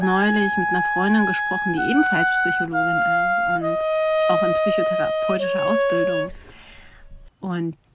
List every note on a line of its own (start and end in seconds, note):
0.00 1.77 G#5
1.77 2.66 F#5
2.72 3.60 F5
3.60 5.39 D#5
5.39 6.28 C#5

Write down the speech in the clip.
neulich mit einer Freundin gesprochen, die ebenfalls Psychologin ist und auch in psychotherapeutischer Ausbildung. Und